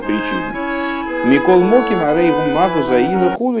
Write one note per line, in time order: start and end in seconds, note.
0.00 0.52 G#3
0.00 0.50 D#4
0.00 0.53 C5
0.00 1.54 G#5
0.50 1.04 C#4
0.50 2.05 E4
0.50 1.05 C#5
1.05 1.58 B3
1.05 1.57 G#4
1.54 2.07 A3
1.54 2.06 C#5
1.54 2.57 F#5
2.06 2.59 B3
2.06 2.57 D#4
2.06 3.10 B4
2.57 3.12 E3
2.57 2.82 E4
2.57 2.84 G#5
2.82 3.08 D#4
2.82 3.36 F#5
3.10 3.36 F#3
3.10 3.36 C#4
3.10 3.36 A#4